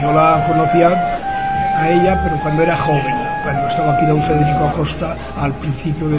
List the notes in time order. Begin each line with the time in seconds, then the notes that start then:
0.00 F5
1.19 G5
2.36 G#5
3.54 F5
4.13 F#5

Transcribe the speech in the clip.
Yo la conocía a ella, pero cuando era joven, cuando estaba aquí don Federico Acosta al principio de